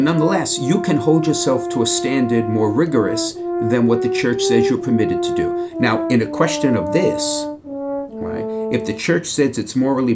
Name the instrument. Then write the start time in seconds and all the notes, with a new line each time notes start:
horn
0.00 E4
0.46 F4
2.85 E4
3.34 F4
3.78 F#4
4.27 G4
4.76 F4
5.70 E4
6.18 D4
7.64 C#4
8.08 A3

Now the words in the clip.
nonetheless, you can hold yourself to a standard more rigorous than what the church says you're permitted to do. Now, in a question of this, right? If the church says it's morally